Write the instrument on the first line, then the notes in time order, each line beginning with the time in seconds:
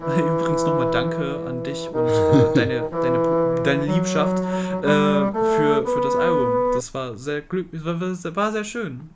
bassoon
0.00 E3
1.92 D#3
2.91 E3
3.86 F#3
4.83 G3
5.32 A3
5.83 B3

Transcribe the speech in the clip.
Übrigens nochmal Danke an dich und äh, deine, deine, deine Liebschaft äh, für, für das Album. Das war sehr glücklich, war, war, sehr schön.